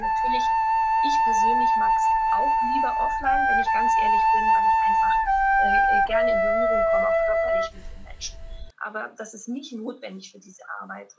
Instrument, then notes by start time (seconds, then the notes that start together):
flute
0.00 A5
3.24 G5
3.64 A5
5.26 G5
6.08 E5